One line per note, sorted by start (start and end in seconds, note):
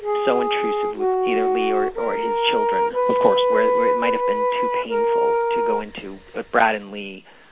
0.00 0.94 G#4
0.94 1.90 F#4
1.94 2.91 A#4
2.92 4.86 B4
4.87 5.84 A#4